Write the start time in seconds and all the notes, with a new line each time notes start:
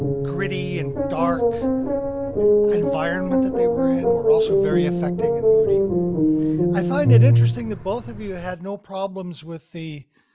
0.00 C#3
0.96 C#4
1.17 C4
1.38 A#3
1.61 C4
1.86 C#4
2.35 G#3
2.82 C#4
3.29 C4
3.53 A#3
3.76 C4
4.02 A#3
4.22 A3
4.48 G3
4.70 F3
5.18 A#3
5.41 A3
5.65 G3
5.89 F3
6.13 D#3
6.57 F3
7.04 A#2